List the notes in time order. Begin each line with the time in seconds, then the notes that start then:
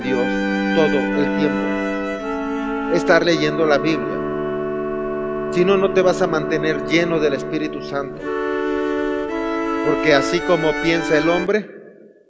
0.00 G3 D4 B4 G5
1.12 E5
2.18 A3 C#4 A4
2.75 D5
3.27 D3 A3 F#4
8.20 D4 F#4 A4
9.27 C#4 E4 E5
10.37 D4 F#5
10.91 E4 G5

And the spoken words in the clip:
Dios todo el tiempo. Estar leyendo la Biblia. Si no, no te vas a mantener lleno del Espíritu Santo. Porque así como piensa el hombre,